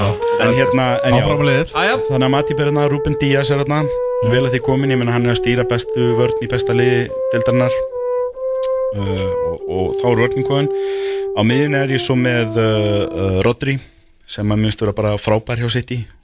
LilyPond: \new Staff \with { instrumentName = "horn" } { \time 4/4 \tempo 4 = 144 gis'8 ais'8 b'4 cis''4 b'4 | a'1~ | a'4 b'2 a'8 g'8 | fis'2 a'4. g'8~ |
g'4 c''2 b'4 | c''4. b'16 a'16 b'4 g'4~ | g'2.~ g'8 a'8 | g'8 f'8 e'2. | }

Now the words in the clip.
en hérna, en já. að þannig að Mati Berna, Ruben Díaz er þarna. Vel að því komin, ég meina hann er að stýra bestu vörn í besta liði dildarinnar uh, og, og þá er vörnin komin. Á miðjun er ég svo með uh, uh, Rodri sem að minnst vera bara frábær hjá sitt í